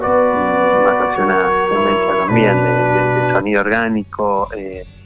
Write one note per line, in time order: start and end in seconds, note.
0.00 1.16 B3
0.00 1.70 F#4
0.00 1.15 B4
0.00 1.15 D5
1.15 2.29 F#3
1.15 2.29 A#4
1.15 2.28 C#5
1.73 2.29 E4
2.28 3.41 B2
2.28 3.41 D4
2.28 3.41 F#4
2.28 3.41 B4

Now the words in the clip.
mm, más hacia una tendencia también de, sonido orgánico, es